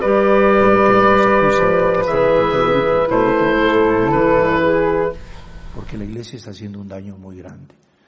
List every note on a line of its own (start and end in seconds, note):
0.00 1.56 G3
0.00 2.06 G4
0.00 3.56 B4
0.00 2.03 D5
1.56 2.06 F3
2.06 3.08 E3
2.06 3.06 G#4
2.06 3.08 E5
3.06 4.11 A3
3.06 5.10 E4
3.06 4.11 C5
3.60 4.61 A4
4.11 5.14 E3
4.11 5.12 B4
4.61 5.12 G#4